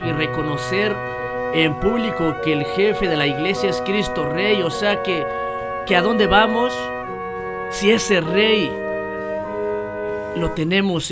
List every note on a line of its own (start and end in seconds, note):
0.00 1.17 B2
0.00 8.21 F#4
0.00 2.36 B4
0.00 1.74 D#5
1.17 2.35 B3
1.80 2.33 E5
2.33 3.52 A#3
2.33 3.52 C#5
2.33 3.50 F#5
3.52 4.69 B3
3.52 4.70 B4
3.52 4.69 D#5
4.69 5.87 A#3
4.69 5.87 C#5
5.87 7.05 B3
5.87 7.04 B4
5.87 7.03 D#5
7.03 8.23 F#3
7.03 9.42 A#4
7.03 8.21 C#5
8.23 9.41 G3
8.23 10.57 D#4
8.23 9.42 D#5
9.42 10.57 G#3
9.42 10.57 G#4
9.42 10.57 B4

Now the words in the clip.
y reconocer en público que el jefe de la iglesia es Cristo Rey. O sea que, que a dónde vamos si ese rey lo tenemos